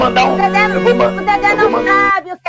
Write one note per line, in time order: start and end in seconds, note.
0.00 1.28 F#3
0.00 1.26 A#3
0.00 2.10 F#4
0.00 1.29 C#5
1.28 2.10 B2
1.28 2.10 D#4
1.28 2.10 B4